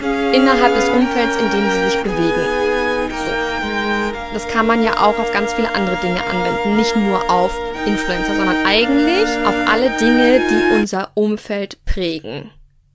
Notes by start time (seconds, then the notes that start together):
0.00 C#4 G#4 F5
0.50 B3
1.00 A#3 A#4 G5
2.05 B3 D#4 G#4 G#5
3.09 A#3 A#4 G5
3.62 G#3
4.13 A#3 D4 F5
7.72 D#4 G5
8.77 A#3 D4 F5
9.82 D#4 G5
10.33 F4 G#5